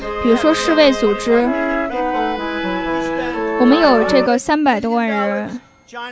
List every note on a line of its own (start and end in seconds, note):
0.00 1.43 G#3
0.00 1.40 G#4
0.00 1.43 C5
0.00 1.43 D#5
1.40 1.89 C#4
1.40 1.88 E4
1.40 1.89 G#4
1.40 1.89 E5
1.89 2.13 B3
1.89 2.36 D#4
1.89 3.32 B4
1.89 2.37 F#5
2.13 2.36 A3
2.36 2.60 G#3
2.36 3.79 E4
2.36 3.33 G#5
2.62 2.83 F#3
2.83 3.30 E3
3.33 3.83 A3
3.33 4.26 A4
3.33 3.81 C#5
3.81 4.06 G#3
3.81 4.26 F#4
3.81 4.26 D5
4.06 4.26 F#3